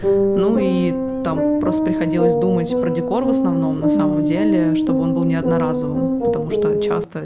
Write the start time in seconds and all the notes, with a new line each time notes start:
0.01 G3
0.54 C4
1.35 D4
1.63 D#4
2.17 A#3
2.69 B3
3.22 C4
3.81 D4
4.34 D#4
4.86 C4
5.42 B3
5.93 C4
6.20 A#3
6.49 G#3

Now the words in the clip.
Ну и там просто приходилось думать про декор в основном на самом mm-hmm. деле, чтобы он был не одноразовым, потому что часто